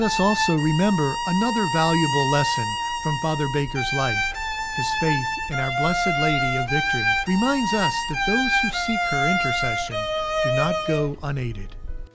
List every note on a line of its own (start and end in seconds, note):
0.00 0.57 A5
0.57 3.75 A#5
3.75 4.33 G5
4.34 5.50 A5
5.52 6.67 F5
6.67 7.25 G5
7.26 8.13 A#5
8.13 8.71 G5
8.72 9.88 F5
9.91 11.07 D#5